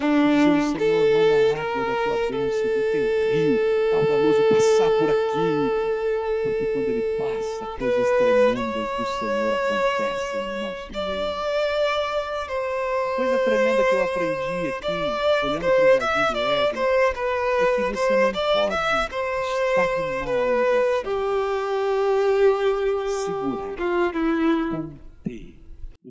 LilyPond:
\new Staff \with { instrumentName = "violin" } { \time 4/4 \tempo 4 = 77 d'4 a'4 ais'4 a'4~ | a'1~ | a'2 b'4 cis''4~ | cis''2 d''2 |
c''2. d''4 | c''8 e''8 d''8 c''8 b'4 c''8 d''8 | e''8 c''4. b'4 g'4~ | g'2~ g'8 f'8 e'4 | }